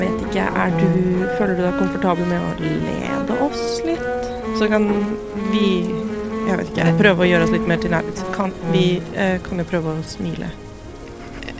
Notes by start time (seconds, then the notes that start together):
0.00 A3
0.25 G#3
0.51 F#3
0.69 E3
1.19 B3
1.64 C#4
2.12 D#4
2.60 E4
2.79 D#4
3.05 C#4
3.29 B3
3.48 A#3
3.96 B3
4.42 A3
4.91 G#3
5.37 A3
6.07 G#3
6.30 A3
6.75 E3
7.25 A3
7.95 G#3
8.16 F#3
8.63 E3